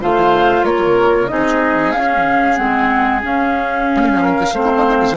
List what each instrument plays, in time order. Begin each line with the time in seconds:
0.00 bassoon A3, clarinet F4, oboe C5, flute F5
0.63 bassoon A#3, oboe A#4, flute C#5
1.27 bassoon C4, clarinet D#4, oboe G#4, flute D#5
1.91 clarinet C#4, flute F5
1.97 bassoon C#4
2.55 bassoon G#3, clarinet C4, flute F#5
3.22 clarinet C#4, bassoon C#4, flute F5
4.22 oboe A#4
4.52 bassoon A3, clarinet C4, oboe C5